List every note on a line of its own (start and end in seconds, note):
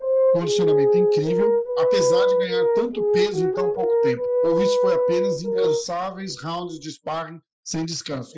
0.00 0.41 C5
0.41 1.24 G#4
1.24 1.65 A#4
1.65 2.48 B4
2.48 2.90 A#4
2.93 3.33 G#4
3.33 3.53 F#4
3.53 3.74 G#4
3.75 4.16 A#4
4.16 5.41 B4
5.44 5.85 A#4